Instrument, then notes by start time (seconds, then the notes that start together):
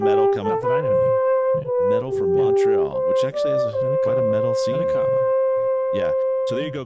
horn
0.00 G4
0.42 A4
0.62 B4
0.81 C5
1.64 B4
2.08 G4
2.91 C5
3.32 D5
3.72 C5